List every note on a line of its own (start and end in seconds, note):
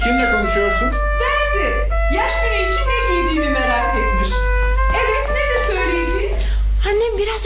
0.00 0.43 F5
0.43 0.91 E5
0.92 1.88 D5
1.90 2.85 E5
2.85 3.33 C5
3.36 3.80 D5
3.80 4.28 C5
4.30 4.76 B4
4.76 5.24 C5
5.26 5.74 D5
5.76 6.24 B4